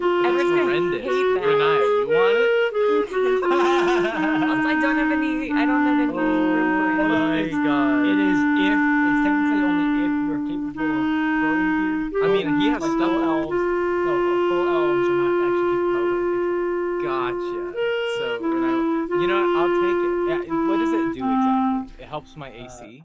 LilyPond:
\new Staff \with { instrumentName = "clarinet" } { \time 4/4 \tempo 4 = 88 f'4. fis'8 gis'4 ais'4 | gis'8 fis'8 f'4 dis'2 | d'4 dis'2 d'4~ | d'2.~ d'8. dis'16~ |
dis'4.~ dis'16 g'8 d'8 e'4 f'16~ | f'1~ | f'2 ais'4 e'4 | f'2 e'4 c'4 | }